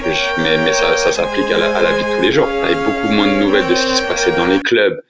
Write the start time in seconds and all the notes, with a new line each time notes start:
0.00 A#3 A#4 C#5 G5
1.15 G#3 G#4 C5 G#5
2.32 C#4 C#5 F5
3.47 C4 A#4 G5
4.04 A#3